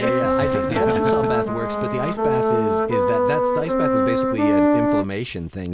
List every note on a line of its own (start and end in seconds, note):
0.00 0.73 C4
0.74 1.45 A3
1.45 2.16 G#3
2.16 2.88 A3
2.88 3.61 B3
3.66 4.36 C4
4.36 5.04 D4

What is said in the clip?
yeah, yeah. I think the Epsom salt bath works, but the ice bath is is that that's the ice bath is basically an inflammation thing.